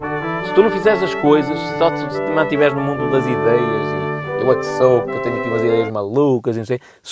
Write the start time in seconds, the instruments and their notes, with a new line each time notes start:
0.00 tuba D3, trombone F#4, horn A4, trumpet D5
0.20 tuba E3, trombone E4
0.40 tuba F#3, trombone D4
0.66 tuba G3
0.81 tuba A3, trombone C#4, trumpet E5
1.02 tuba G3
1.25 tuba F3, trombone D4, trumpet F#5
1.46 tuba E3
1.68 tuba D3
1.88 horn B4
2.01 horn C#5
2.10 tuba G3, horn B4, trumpet E5
2.51 tuba A3, trombone C#4, horn A4
2.76 trumpet D5
2.94 tuba D3, trombone A3, horn F#4
4.22 tuba G3, trombone B3, horn G4
4.44 tuba A3, trombone C4
4.63 tuba B3, trombone D4
4.87 tuba G3, trombone B3
5.05 tuba C4, trombone C4, trumpet E5
5.29 tuba B3
5.47 tuba A3, horn A4
5.69 trumpet F5